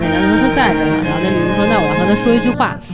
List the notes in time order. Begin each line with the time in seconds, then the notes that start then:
0.00 D#4 A#4 G5
0.52 D#3
1.02 G#3 C5 G#5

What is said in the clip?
那男的说他在这儿呢。然后那律师说那我要和他说一句话。